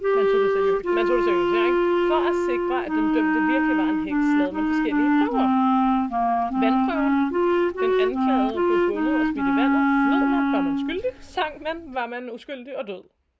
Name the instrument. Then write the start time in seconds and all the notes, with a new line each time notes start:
clarinet
0.00 G4
0.83 F4
2.85 D#4
4.07 D4
4.51 D#4
4.88 D4
5.29 C4
6.09 A#3
6.50 C4
6.90 C#4
7.30 F4
7.74 F#4
8.10 C4
8.54 F4
8.92 D#4
9.33 C#4